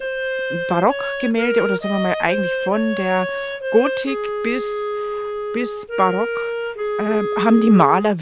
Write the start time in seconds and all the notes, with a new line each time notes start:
0.00 C5
0.87 C#5
1.36 A#4
1.80 D#5
2.27 C5
2.71 C#5
3.61 C5
4.05 G#4
5.88 A#4
6.75 G#4